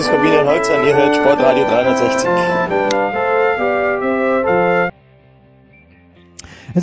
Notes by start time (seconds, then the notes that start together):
0.00 B3 G#4 D5
0.06 D4
0.46 C#4 E4 A4 E5
0.90 D4 F#5
1.36 B3 B4 G5
1.81 C4 E4 C5
2.24 F3 F4 A5
2.47 E4
2.68 G3 D4 B4 G5
2.91 F5
3.12 A3 A4 C5
3.57 B3 G4 D5
4.00 C4 C5 E5
4.43 F3 A4 F5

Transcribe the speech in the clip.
ist Corbinian Holzer und ihr hört Sportradio 360. Es